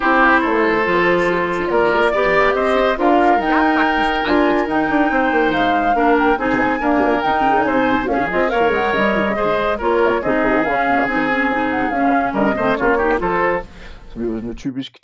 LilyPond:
<<
  \new Staff \with { instrumentName = "flute" } { \time 4/4 \tempo 4 = 141 c''1 | d''2 dis''4 f''4 | g''2 gis''4 g''4~ | g''4 f''4. g''8 gis''4~ |
gis''4 g''4 gis''4 f''8 dis''8 | f''8 fis''8 dis''2 cis''4 | dis''4 f''4 gis''4. fis''8 | f''4 dis''4 cis''4 c''4 | }
  \new Staff \with { instrumentName = "oboe" } { \time 4/4 g'4 a'2. | ais'4 d''4 c''4 ais'4~ | ais'1 | c''2 ais'4 gis'4 |
ais'2 c''4 gis'4 | cis''2 c''4 ais'4 | gis'1~ | gis'4 ais'8 c''8 f'8 g'8 a'4 | }
  \new Staff \with { instrumentName = "clarinet" } { \time 4/4 e'2 f'2~ | f'4 g'2 f'4 | dis'2 f'4 dis'4~ | dis'2 d'4 dis'4 |
ais4 dis'2 cis'8 f'8 | ais'2 gis'4 f'4 | dis'4 cis'4 dis'8 cis'8 dis'4 | cis'4. c'8 cis'8 dis'8 f'4 | }
  \new Staff \with { instrumentName = "bassoon" } { \time 4/4 c'4 a4 f2 | ais4 b4 c'4 d'4 | dis'2 d'4 dis'8 d'8 | c'8 ais8 gis4 ais4 c'4 |
d'4 dis'4 c'4 cis'8 c'8 | ais8 gis8 g4 gis4 ais4 | c'4 cis'4 c'2 | cis'4 g8 a8 ais4 f4 | }
>>